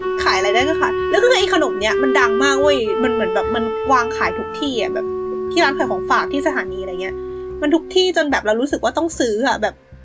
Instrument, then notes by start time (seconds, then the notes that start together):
clarinet
0.00 F#4
1.87 G4
2.83 A4
4.70 F#4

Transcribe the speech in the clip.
ขายอะไรได้ก็ขาย แล้วก็คือไอ้ขนมเนี้ยมันดังมากเว้ย มันเหมือนแบบมันวางขายทุกที่อะแบบที่ร้านขายของฝากที่สถานีอะไรเงี้ยมันทุกที่จนแบบเรารู้สึกว่าต้องซื้ออะแบบ